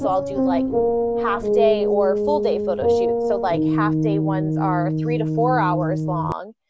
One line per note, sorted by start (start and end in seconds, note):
0.00 0.35 C#4
0.35 0.70 C4
0.72 1.41 A#3
1.41 2.81 G#3
2.81 3.49 A#3
3.49 6.28 D#3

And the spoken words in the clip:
So I'll do like half day or full day photo shoots. So like half day ones are three to four hours long